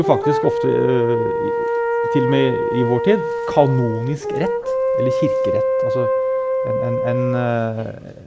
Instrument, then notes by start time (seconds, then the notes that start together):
horn
0.02 G4
0.22 A4
0.43 A#4
4.21 G#4
4.42 A#4
4.63 C5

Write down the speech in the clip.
jo faktisk ofte til og med i vår tid kanonisk rett, eller kirkerett. Altså en, en, en, eh,